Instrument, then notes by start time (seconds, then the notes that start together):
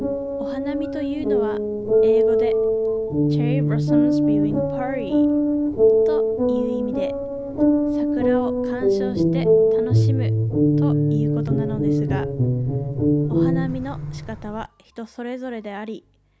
tuba
0.00 C#4
1.23 G#3
1.87 A3
3.10 D3
3.87 D4
4.53 C#4
5.09 D4
5.76 A3
6.38 B3
6.93 C#4
7.57 D4
8.20 B3
8.81 G3
9.15 E3
9.43 A3
9.89 A2
10.52 D3
11.49 C#3
11.77 D3
12.08 C#3
12.38 B2
12.67 C#3
12.98 D3
13.32 E3